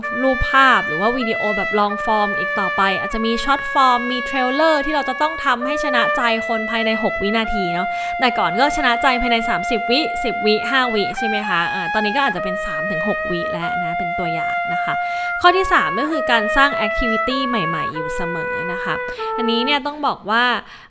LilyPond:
\new Staff \with { instrumentName = "trumpet" } { \time 4/4 \tempo 4 = 97 d''2 e''4 d''4~ | d''4 cis''2.~ | cis''4 d''4 e''2 | f''1~ |
f''4. e''16 f''16 g''8 gis''4. | dis''2 f''2~ | f''4 cis''4 dis''4 e''4 | cis''4 b'2 a'4 | }